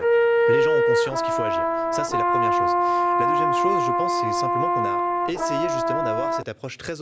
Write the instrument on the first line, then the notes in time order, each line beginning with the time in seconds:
trombone
0.00 A#4
1.11 E4
2.11 F4
5.38 E4